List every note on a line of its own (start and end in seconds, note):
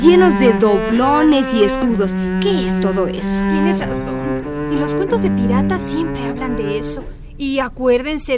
0.00 0.62 G3
0.62 0.93 A3
0.98 1.28 B3
1.28 1.88 C4
1.88 3.16 F#3
3.20 3.78 G3
3.78 4.42 C3
4.43 5.07 D3
5.11 5.75 G2
5.75 6.36 C#3
6.36 7.00 D3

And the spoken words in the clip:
llenos de doblones y escudos. ¿Qué es todo eso? Tienes razón. En los cuentos de piratas siempre hablan de eso. Y acuérdense